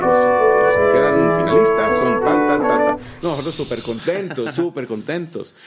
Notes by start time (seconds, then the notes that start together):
0.00 B3 F#4 B4 D5
0.38 A3
0.75 G#3 E4
1.12 E3 G#4
1.47 A3 A4 C#5
1.88 B3
2.21 D4 F#4 B4
2.60 B3 D4 C#5
2.78 D5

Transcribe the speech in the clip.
Los, los que quedan finalistas son tal, tal, tal, tal. No, nosotros súper contentos, súper contentos.